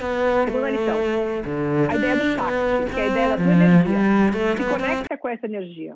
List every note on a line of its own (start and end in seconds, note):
0.00 0.48 B3
0.48 1.44 A3
1.45 1.90 D3
1.90 2.38 D4
2.38 2.86 B3
2.92 3.37 C4
3.37 3.85 F3
3.86 4.33 G3
4.33 4.57 A3
4.58 4.79 B3
4.79 5.03 C4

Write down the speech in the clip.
Segunda lição. A ideia do Shakti, que é a ideia da tua energia. Se conecta com essa energia.